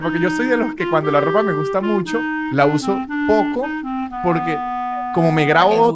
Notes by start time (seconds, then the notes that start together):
0.00 D#4
0.77 F4
1.01 G4
1.80 F4
2.04 D#4
2.58 D4
2.81 C4
3.07 D4
3.59 D#4
3.83 C4
4.09 B3